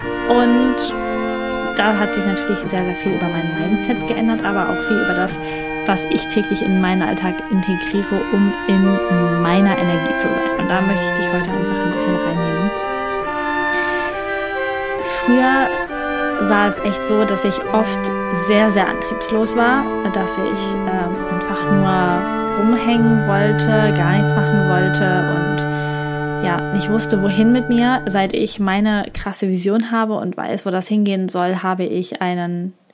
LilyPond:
<<
  \new Staff \with { instrumentName = "oboe" } { \time 4/4 \tempo 4 = 68 ais'4 f''2 g''4~ | g''4 f''4 g''2~ | g''8 gis''8 ais''4.~ ais''16 g''4~ g''16 | a''4 ais''2 a''4 |
g''4 a''4 g''8 f''8 e''4 | d''2 cis''2 | d''4 e''4 fis''2~ | fis''1 | }
  \new Staff \with { instrumentName = "saxophone" } { \time 4/4 f'2 ais'2~ | ais'1~ | ais'2 d''4 c''4~ | c''4 ais'8 c''8 d''2~ |
d''8 c''4. d''4 c''4 | b'2 a'2~ | a'1~ | a'1 | }
  \new Staff \with { instrumentName = "cello" } { \time 4/4 d'4 c'4 d'4 dis'4~ | dis'4. d'8 dis'2~ | dis'4 f'2 e'4 | f'4 d'4 g'4 f'4 |
g'4 f'4 d'4 g'4~ | g'4 e'2. | d'4. cis'8 d'2~ | d'1 | }
  \new Staff \with { instrumentName = "double bass" } { \time 4/4 ais4 a4 ais4 dis8 f8 | g8 dis8 ais4 dis2 | dis'4 d'4 ais4 c'4 | f4 g8 a8 ais8 c'8 d'4 |
e'4 f'4 b4 c'4 | g4 gis4 a4~ a16 g8. | fis8 d8 a4 d2~ | d1 | }
>>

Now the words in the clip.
Und da hat sich natürlich sehr, sehr viel über mein Mindset geändert, aber auch viel über das, was ich täglich in meinen Alltag integriere, um in meiner Energie zu sein. Und da möchte ich dich heute einfach ein bisschen reinnehmen. Früher war es echt so, dass ich oft sehr, sehr antriebslos war, dass ich ähm, einfach nur rumhängen wollte, gar nichts machen wollte und ja, nicht wusste, wohin mit mir. Seit ich meine krasse Vision habe und weiß, wo das hingehen soll, habe ich einen